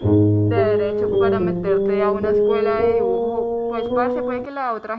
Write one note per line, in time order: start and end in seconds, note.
0.02 0.55 G#2
0.55 1.10 G#3
1.11 1.38 G3
1.38 1.65 F3
1.65 2.20 G3
2.21 2.77 G#3
2.78 3.89 A#3
3.89 4.45 B3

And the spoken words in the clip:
de derecho para meterte a una escuela de dibujo, pues parce, puede que la otra